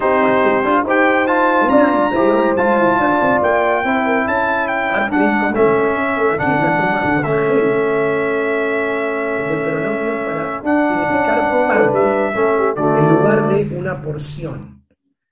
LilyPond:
<<
  \new Staff \with { instrumentName = "trumpet" } { \time 4/4 \tempo 4 = 141 c''2 g''4 a''4 | ais''2 a''2 | g''2 a''4 g''4 | fis''4 e''2 fis''4~ |
fis''4 e''2.~ | e''1~ | e''4 fis''2. | e''2 d''2 | }
  \new Staff \with { instrumentName = "horn" } { \time 4/4 g'2 c''2 | d''4 c''2 d''4~ | d''4 c''8 ais'8 a'2~ | a'1~ |
a'1~ | a'1~ | a'2. b'4~ | b'4 a'8 g'8 fis'2 | }
  \new Staff \with { instrumentName = "trombone" } { \time 4/4 dis'4. f'8 g'4 f'4~ | f'4 g'4 f'2~ | f'4 e'2. | d'4 cis'2 d'4~ |
d'4 cis'2.~ | cis'1~ | cis'4 d'2.~ | d'4 cis'4 a2 | }
  \new Staff \with { instrumentName = "tuba" } { \time 4/4 c'4. d'8 dis'2 | d'4 e'4 f'8 e'8 d'8 c'8 | ais4 c'4 cis'2 | d'4 a4 cis'8 a8 d8 e8 |
fis8 d8 a2.~ | a1~ | a4 d'4 cis'4 b8 a8 | g4 a4 d2 | }
>>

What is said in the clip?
facetas, una inferior y una que está arriba. Art Green comenta, aquí está tomando Helek, en Deuteronomio, para significar parte, en lugar de una porción.